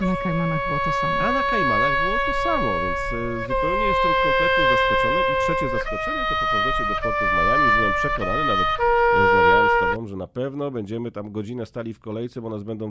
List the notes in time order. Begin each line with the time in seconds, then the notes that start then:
0.00 C#5
3.48 C5
5.85 D#5
7.01 D5
8.19 D#5
8.79 A#4